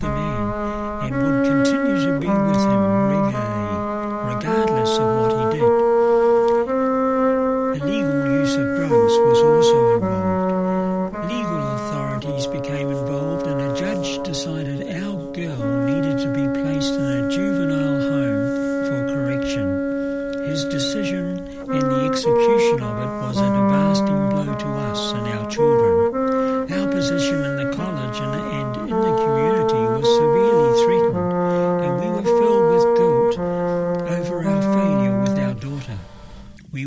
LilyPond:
\new Staff \with { instrumentName = "bassoon" } { \time 4/4 \tempo 4 = 54 gis4 cis'4 g4 gis4 | a4 ais4 c'4 cis'4 | ais4 fis4 gis4 cis4~ | cis2 cis'2~ |
cis'2.~ cis'8 c'8 | ais8 gis8 g4 gis4 ais8 c'8 | cis'4 gis4 a4 ais4 | f4 ais4 f4 g4 | }